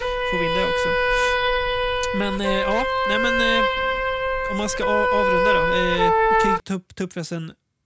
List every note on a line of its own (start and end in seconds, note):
0.00 2.37 B4
2.43 4.80 C5
4.80 5.97 B4
5.97 6.57 A4